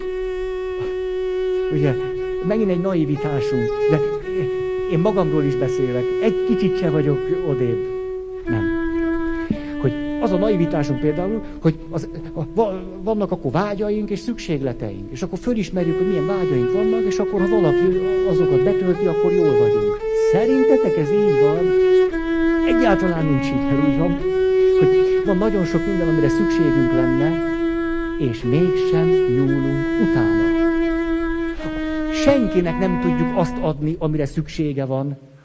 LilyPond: \new Staff \with { instrumentName = "viola" } { \time 4/4 \tempo 4 = 57 fis'2. gis'4 | fis'1 | e'4 d'2 e'4~ | e'2. fis'4~ |
fis'8 f'8 fis'4 gis'4 a'4 | gis'8 fis'8 e'4 cis'4 fis'4 | e'2. fis'4 | e'2 dis'4 b4 | }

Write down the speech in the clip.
Ugye, megint egy naivitásunk, de én magamról is beszélek. Egy kicsit se vagyok odébb. Nem. Hogy az a naivitásunk például, hogy az, vannak akkor vágyaink és szükségleteink, és akkor fölismerjük, hogy milyen vágyaink vannak, és akkor ha valaki azokat betölti, akkor jól vagyunk. Szerintetek ez így van? Egyáltalán nincs így, mert úgy van, hogy van nagyon sok minden, amire szükségünk lenne, és mégsem nyúlunk utána. Senkinek nem tudjuk azt adni, amire szüksége van.